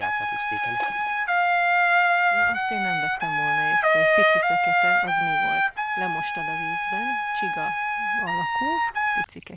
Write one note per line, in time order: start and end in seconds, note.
0.00 1.27 G#5
1.27 2.54 F5
2.54 3.18 F#5
3.20 3.82 G#5
3.82 4.42 D#5
4.42 5.06 F5
5.07 5.70 G5
5.75 8.26 G#5
8.26 8.90 A#5
8.94 9.24 G#5